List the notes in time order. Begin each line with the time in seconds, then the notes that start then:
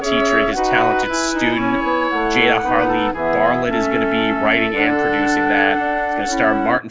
0.00 C#4 G#4 C#5 E5
0.52 D#4 F#4 B4 F#5
1.06 E4 G#5
1.33 D#4
1.55 C#4 C#5
1.82 B3
2.09 A3 F#5
2.62 B3 D#4 B4
2.87 A4
3.13 E3 B3 G#4 E5
3.66 A3 C#4 A4
4.71 D3 D4 F#5
5.78 D4
6.26 C#4 E4